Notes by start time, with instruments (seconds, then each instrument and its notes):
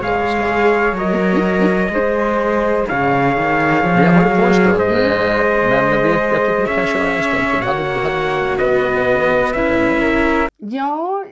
0.00 cello G#3, viola G#4, flute C#5, trumpet F5
0.92 cello F#3, viola A#4, trumpet D#5
1.89 cello G#3, viola G#4, flute C5
2.87 cello C#3, flute C#5, trumpet F5
3.36 cello D#3
3.83 cello F3
4.27 cello F#3
4.74 cello G#3, flute C5, trumpet D#5
6.66 cello C#4, flute C#5, trumpet E5
7.61 cello A#3, viola F#4, trumpet F#5
8.58 cello B3, flute B4, trumpet D#5
9.52 cello C#4, viola E4, trumpet E5
10.00 flute A#4